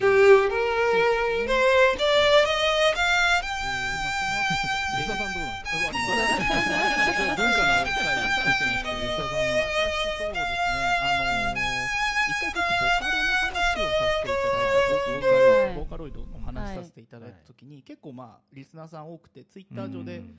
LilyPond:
\new Staff \with { instrumentName = "violin" } { \time 4/4 \tempo 4 = 122 g'4 ais'2 c''4 | d''4 dis''4 f''4 g''4~ | g''2.~ g''8 gis''8 | ais''4 gis''2 f''4 |
g''2 dis''2~ | dis''4 f''2~ f''8 gis''8~ | gis''4. f''4 fis''4 f''8 | dis''4 cis''2 c''4 | }